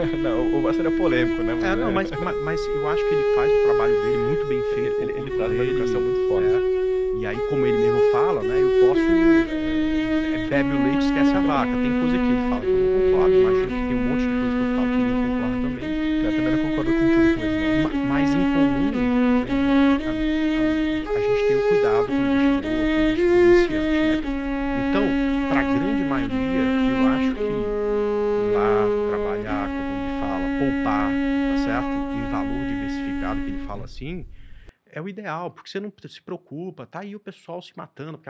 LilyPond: \new Staff \with { instrumentName = "viola" } { \time 4/4 \tempo 4 = 57 e'2 gis'2~ | gis'4 fis'2 gis'4 | fis'8 e'8 dis'4 cis'4 b4 | fis4 b2 dis'4 |
e'8 dis'8 cis'4 b8 cis'8 dis'4 | gis'4 cis'8 dis'8 f'8 dis'8 cis'4~ | cis'4 c'4 gis2 | cis'1 | }